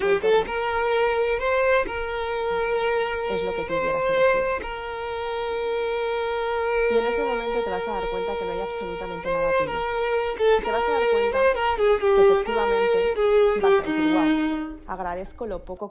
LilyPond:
\new Staff \with { instrumentName = "violin" } { \time 4/4 \tempo 4 = 130 g'8 a'8 ais'2 c''4 | ais'1 | c''2 ais'2~ | ais'1~ |
ais'1 | c''4 ais'4. a'8 ais'4~ | ais'8 c''8 ais'8 gis'8 g'4 ais'4~ | ais'8 gis'4 g'8 dis'2 | }